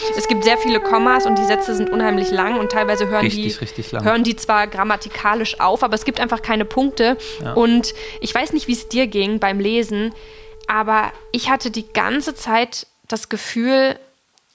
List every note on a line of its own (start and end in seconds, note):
0.00 0.81 A4
0.81 1.64 G4
1.64 2.47 F#4
2.48 3.30 B4
3.30 12.46 A4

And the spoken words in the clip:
Es gibt sehr viele Kommas und die Sätze sind unheimlich lang und teilweise hören, Richtig, die, richtig hören die zwar grammatikalisch auf, aber es gibt einfach keine Punkte. Und ich weiß nicht, wie es dir ging beim Lesen, aber ich hatte die ganze Zeit das Gefühl,